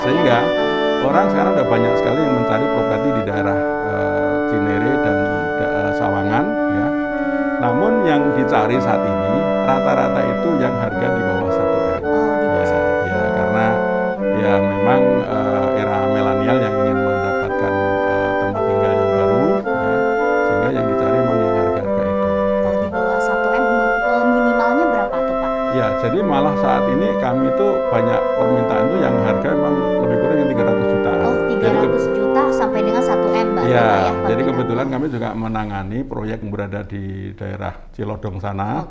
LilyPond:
<<
  \new Staff \with { instrumentName = "clarinet" } { \time 4/4 \tempo 4 = 55 d''4 e''2 fis''4~ | fis''1 | e''2 fis''8 e''8 fis''4~ | fis''4 b'4 e''4. f''8 |
g''4 e''4 f''4 e''4 | d''4 f''2 e''4 | d''4 e''2 d''8 c''8 | ais'2 a'2 | }
  \new Staff \with { instrumentName = "horn" } { \time 4/4 fis'4 b'8 g'8 a'2~ | a'2. b'4~ | b'2 ais'4 a'8 b'8 | c''4 b'4 g'2~ |
g'4 b'4 a'4 g'8 a'8 | b'4 c''4 d''4 c''4 | b'4 c''4. ais'8 a'4 | g'2 f'2 | }
  \new Staff \with { instrumentName = "horn" } { \time 4/4 d'2 cis'4 d'4~ | d'1~ | d'4 cis'8 b8 cis'4 d'4 | a4 d'4 c'2 |
d'4 g'4 c'8 d'8 e'8 f'8 | g'1~ | g'2 c'4 d'4~ | d'4 c'2. | }
  \new Staff \with { instrumentName = "bassoon" } { \time 4/4 b8 a8 g8 e8 a4 d4~ | d2 d'8 cis'8 b8 a8 | g2 fis8 e8 d4 | fis4 g4 c4 c'4 |
b4 a8 g8 a8 b8 c'4 | g4 a4 b4 c'4 | g4 c'8 b8 a8 g8 fis4 | g8 f8 e8 c8 f2 | }
>>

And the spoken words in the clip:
sehingga ya? orang sekarang udah banyak sekali yang mencari properti di daerah uh, Cinere dan okay. uh, Sawangan ya. Namun yang dicari saat ini rata-rata itu yang harga di bawah 1 m. Oh di bawah ya, 1 m. Ya karena ya memang uh, era milenial yang ingin mendapatkan uh, tempat tinggal yang baru ya sehingga yang dicari memang yang harga-harga itu. Oh gitu. di bawah 1 m e, minimalnya berapa tuh Pak? Ya jadi malah saat ini kami itu banyak permintaan itu yang harga memang lebih kurang yang 300 jutaan. Oh 300 jadi juta sampai dengan 1 m Mbak? Ya, ya jadi kebetulan kami juga menangani proyek yang berada di daerah Cilodong sana.